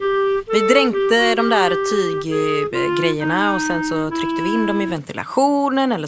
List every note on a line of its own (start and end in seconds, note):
0.00 0.43 G4
0.46 0.91 A4
0.91 1.13 G4
1.15 1.35 F#4
1.35 2.26 G4
2.27 2.70 G#4
2.70 3.16 F4
3.16 4.06 D#4
4.07 4.96 E4